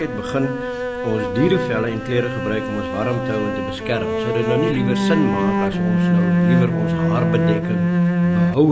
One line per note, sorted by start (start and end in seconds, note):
0.00 1.87 B3
1.87 3.78 C4
3.78 4.74 A3
4.76 5.71 G3
5.72 6.68 F3
6.69 7.61 E3
7.61 8.54 F3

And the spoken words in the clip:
het, begin ons dierevelle en klere gebruik om ons warm te hou en te beskerm. Sou dit nou nie liewer sin maak as ons nou liewer ons haarbedekking behou